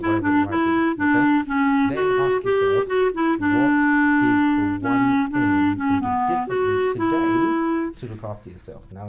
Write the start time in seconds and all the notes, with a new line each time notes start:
0.00 E4
0.21 D4
0.48 E4
0.96 D4
1.46 C#4
1.93 F#4
2.43 G4
2.86 F#4
3.14 E4
3.38 D4
4.80 C#4
5.29 D4
5.76 C#4
6.00 B3
6.47 F#4
6.96 E4